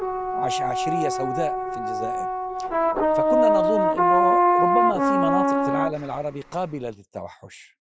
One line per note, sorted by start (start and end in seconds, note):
0.00 2.70 F#4
2.70 2.95 E4
2.99 3.96 D#4
3.96 4.94 F4
4.94 5.93 C#4